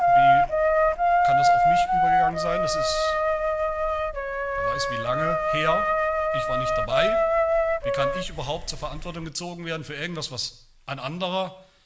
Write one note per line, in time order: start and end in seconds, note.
0.00 0.46 F5
0.49 0.94 D#5
0.97 1.85 F5
1.85 2.31 F#5
2.32 4.13 D#5
4.13 5.04 C#5
5.04 6.87 D#5
6.88 7.80 E5
7.82 8.27 C#5